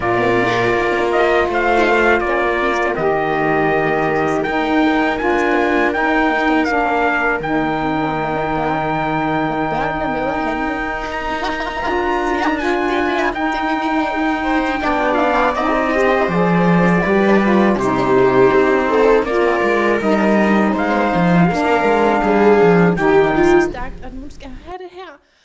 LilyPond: <<
  \new Staff \with { instrumentName = "trumpet" } { \time 4/4 \tempo 4 = 81 d''4. dis''8 f''4 d''4 | dis''2 g''4 gis''4 | g''4 f''4 g''2~ | g''2. ais''4~ |
ais''4 gis''4 g''2~ | g''8 f''8 dis''4 d''2 | c''2 d''4 dis''4 | f''2. g''4 | }
  \new Staff \with { instrumentName = "viola" } { \time 4/4 ais'2 c''4 ais'4~ | ais'1~ | ais'1~ | ais'1~ |
ais'2.~ ais'8 c''8 | d''4. c''4. b'4 | g'4. a'8 ais'2 | c''4 ais'4 gis'4 g'8 f'8 | }
  \new Staff \with { instrumentName = "saxophone" } { \time 4/4 f'1 | g'2 dis'4 f'4 | dis'4 d'4 dis'2~ | dis'1 |
f'8. dis'16 f'4 dis'2 | d'4 dis'8 g'8 gis'4 g'8 f'8 | dis'2 f'4 dis'4~ | dis'4 d'2 dis'4 | }
  \new Staff \with { instrumentName = "cello" } { \time 4/4 ais,4 ais4 a4 ais4 | dis2 dis'4 d'4 | dis'4 ais4 dis2~ | dis2 dis'2 |
d'2 dis'2 | b4 c'4 f4 g4 | c4 c'4 ais8 gis8 g4 | gis8 f8 ais8 gis8 g8 f8 dis4 | }
>>